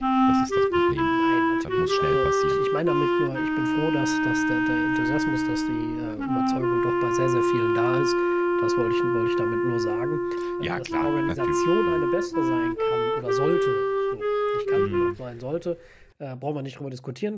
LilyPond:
\new Staff \with { instrumentName = "clarinet" } { \time 4/4 \tempo 4 = 127 c'4 g'8 f'8 e'4. fis'8 | g'2 f'4 dis'4~ | dis'1~ | dis'4 cis'16 c'8. f'2~ |
f'1~ | f'2. e'4 | f'2 e'4 a'4 | g'2 gis'4 g'8 f'8 | }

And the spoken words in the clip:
Das ist das Problem. Nein, natürlich. Das muss schnell also passieren. Ich, ich, meine damit nur, ich bin froh, dass, dass der, der Enthusiasmus, dass die äh, Überzeugung doch bei sehr, sehr vielen da ist. Das wollte ich, wollte ich damit nur sagen. Ja, dass klar. die Organisation natürlich. eine bessere sein kann oder sollte. So. nicht kann mm. oder sein sollte, äh, brauchen wir nicht drüber diskutieren.